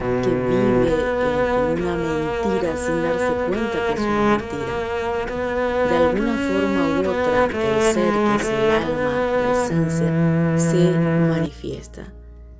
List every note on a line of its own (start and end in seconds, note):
0.00 0.87 B2
0.88 1.76 B3
1.79 2.64 A#3
2.64 3.52 B3
3.55 3.96 A#3
3.96 4.39 G#3
4.39 5.27 A#3
5.28 6.16 B3
6.18 7.05 C#4
7.05 7.49 B3
7.52 7.95 A3
7.95 8.39 G#3
8.42 8.82 A3
8.82 9.70 B3
9.70 11.46 E3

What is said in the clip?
que vive en, una mentira sin darse cuenta que es una mentira. De alguna forma u otra, el ser, que es el alma, la esencia, se manifiesta